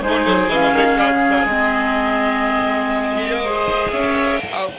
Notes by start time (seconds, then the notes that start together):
0.00 G#3 D#4 G#4 C5
0.26 F#3
0.48 E3 C#4 F5
0.72 D#3
0.99 C#3
1.44 G#3 C4 D#5
3.43 G#4 C5
3.91 C#4 C#5 E5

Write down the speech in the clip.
Bundesrepublik Deutschland, hier auf